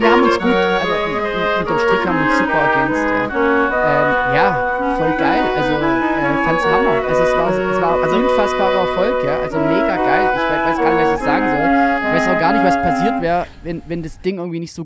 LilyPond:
<<
  \new Staff \with { instrumentName = "flute" } { \time 4/4 \tempo 4 = 145 cis''4 fis''4 dis''2 | cis''4 c''4 ais'4 b'4 | cis''4 dis''4 b'4 fis''4~ | fis''2 gis''2 |
fis''8 e''8 dis''4 cis''4 dis''4~ | dis''2. e''4 | fis''4 gis''4 fis''4 gis''8 fis''8 | f''4 dis''4 f''2 | }
  \new Staff \with { instrumentName = "oboe" } { \time 4/4 ais'8 c''8 cis''2 c''4 | ais'4 gis'4 g'4 gis'4 | fis'1 | b'2. cis''4~ |
cis''4 b'4 ais'4 b'4~ | b'2. ais'4 | b'2 cis''4 gis'4~ | gis'1 | }
  \new Staff \with { instrumentName = "clarinet" } { \time 4/4 f'4 ais'4 gis'2~ | gis'8 g'16 f'16 dis'2. | cis'4 b2~ b8 cis'8 | dis'8 e'8 fis'8 dis'8 e'2 |
fis'1~ | fis'2. e'4 | fis'4 e'2 dis'4 | cis'4 c'4 cis'4 c'4 | }
  \new Staff \with { instrumentName = "bassoon" } { \time 4/4 ais4 fis4 gis2 | ais4 c'8 cis'8 dis'4 gis4 | ais4 b2.~ | b8 cis'8 dis'8 b8 e'8 dis'8 cis'8 b8 |
ais4 b4 fis4 b4~ | b2. cis'4 | dis'4 e'4 ais4 c'4 | cis'4 gis4 cis2 | }
>>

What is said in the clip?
wir haben uns gut, aber unterm Strich haben wir uns super ergänzt, ja. Ähm, ja, voll geil. Also äh, fand's Hammer. Also es war, es war Also- unfassbarer Erfolg, ja. Also mega geil. Ich wei- weiß gar nicht, was ich sagen soll. Ich weiß auch gar nicht, was passiert wäre, wenn, wenn das Ding irgendwie nicht so